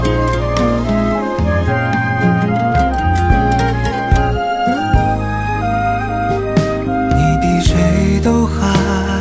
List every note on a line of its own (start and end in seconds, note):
0.00 0.39 C5
0.39 0.81 D5
0.83 1.21 E5
1.21 1.42 C5
1.43 1.64 D5
1.66 2.48 G5
2.49 2.90 F5
2.90 3.72 G5
3.72 3.91 G#5
3.91 4.33 G5
4.34 4.75 F5
4.75 5.17 G5
5.19 5.60 G#5
5.60 5.99 F5
5.99 6.08 G5
6.08 6.39 F5
6.42 6.84 D#5
6.85 7.66 F5
7.66 8.07 D#5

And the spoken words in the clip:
都还